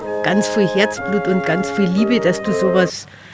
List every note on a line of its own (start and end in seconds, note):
0.00 0.98 G#3
0.00 0.97 D#4
0.00 0.98 C5
0.00 0.96 G#5
0.96 2.42 C#4
0.96 1.95 C#4
0.96 1.95 G#4
0.96 1.92 F5
1.95 2.45 G3
1.95 2.42 A#4
1.95 2.90 D#5
2.42 2.90 A3
2.42 2.90 C4
2.42 2.90 C5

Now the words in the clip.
ganz viel Herzblut und ganz viel Liebe, dass du sowas